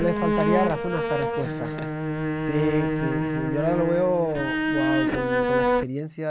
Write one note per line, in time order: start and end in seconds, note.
0.00 0.71 G#3
0.71 1.44 A#3
1.44 4.35 D#3
4.35 5.09 D#4
5.14 5.83 B3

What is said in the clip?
le faltaría razón a esta respuesta. Sí, sí, sí. Yo ahora lo veo, wow, con, con la experiencia